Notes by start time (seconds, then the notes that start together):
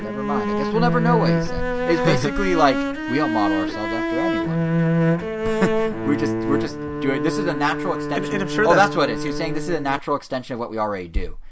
0.00 G#3
0.73 E3
1.46 B3
2.24 C#4
2.94 D#4
3.72 E4
4.45 E3
5.20 A3
5.92 A2
6.67 D3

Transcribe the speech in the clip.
Never mind. I guess we'll never know what he said." It's basically like we don't model ourselves after anyone. we just we're just doing. This is a natural extension. and I'm sure oh, that's- that's what it is. He was saying this is a natural extension of what we already do,